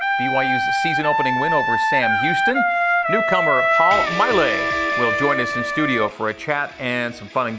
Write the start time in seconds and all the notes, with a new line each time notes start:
0.00 G5
1.03 A5
2.01 G5
2.54 F5
3.03 E5
4.05 D5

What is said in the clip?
BYU's season opening win over Sam Houston. Newcomer Paul Maile will join us in studio for a chat and some fun and